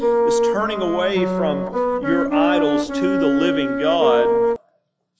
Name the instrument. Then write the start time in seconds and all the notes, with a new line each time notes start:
bassoon
0.00 A#3
0.56 G#3
1.14 F#3
1.72 B3
2.01 C#4
2.29 D4
2.88 C#4
3.99 A#3